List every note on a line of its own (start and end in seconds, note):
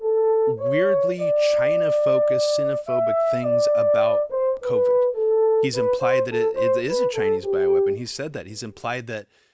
0.00 0.57 A4
0.57 1.15 C#5
1.18 2.86 D5
2.86 3.43 E5
3.43 4.28 D5
4.30 4.58 C5
4.61 5.14 B4
5.14 5.71 A4
5.73 5.99 B4
5.99 6.28 C5
6.31 6.55 A4
6.55 6.83 C5
6.88 7.14 B4
7.14 7.42 A4
7.43 8.00 G4